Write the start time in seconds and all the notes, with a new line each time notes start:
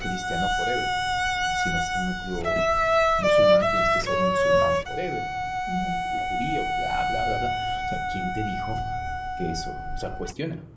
0.00 F#5
2.44 E5
3.22 D5
3.62 E5
4.05 C#5
4.85 F#5